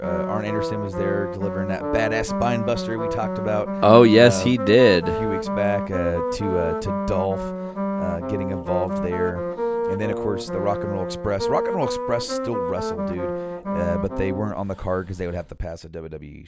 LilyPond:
\new Staff \with { instrumentName = "bassoon" } { \time 4/4 \tempo 4 = 132 fis4 e4 f4 fis4 | d4 g4 fis8 e8 fis4 | g2 c'8 b8 a4 | g4 c'8 b8 a4 g4 |
fis4 g4 c4 f8 g8 | a8 f8 ais4 ais,4 f4~ | f4 ais4 b4 c'8 b8 | a8 g8 f4 g4 c4 | }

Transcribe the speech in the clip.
Uh, Arn Anderson was there delivering that badass spine buster we talked about Oh yes, Uh, he did a few weeks back uh, to uh, to Dolph uh, getting involved there, and then of course the Rock and Roll Express. Rock and Roll Express still wrestle, dude, uh, but they weren't on the card because they would have to pass a WWE